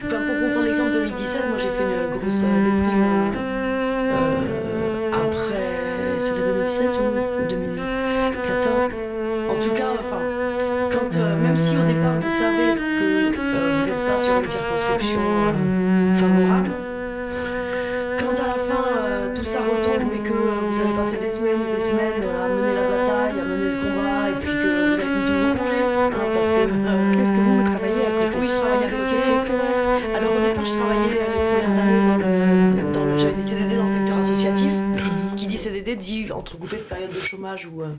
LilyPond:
\new Staff \with { instrumentName = "cello" } { \time 4/4 \tempo 4 = 54 d'4 b4 g4 c'4 | a4 b2 c'8 b8 | a4 b4 e4 e'8 dis'8 | cis'8 b8 ais8 gis8 fis4 b4~ |
b4. a8 gis4 a4 | b4 cis'4 d'8 cis'8 b8 a8 | g4 a8 b8 c'8 b8 a8 gis8 | a8 g8 fis8 d8 g2 | }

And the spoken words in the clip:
pour vous prendre l'exemple 2017, moi j'ai fait une grosse euh, déprime euh, après, c'était 2017 ou, ou 2014. En tout cas, enfin quand euh, même si au départ vous savez que euh, vous n'êtes pas sur une circonscription euh, favorable quand à la fin euh, tout ça retombe et que euh, vous avez passé des semaines et des semaines euh, à mener la bataille, à mener le combat, et puis que vous avez mis tous vos congés, hein, parce que. Est-ce que vous vous travaillez à côté Oui, je travaillais vous à côté. Étiez fonctionnaire. Alors au départ, je travaillais les premières années dans le, dans le, j'avais des CDD dans le secteur associatif. Ce qui dit CDD dit entrecoupé de période de chômage ou.